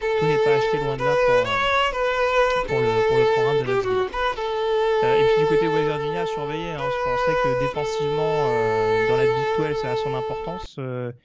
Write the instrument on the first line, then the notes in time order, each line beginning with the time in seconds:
violin
0.01 A4
0.98 B4
1.45 C#5
1.92 B4
2.67 A4
3.65 G4
3.84 F#4
4.12 B4
4.36 A4
6.77 B4
7.74 A4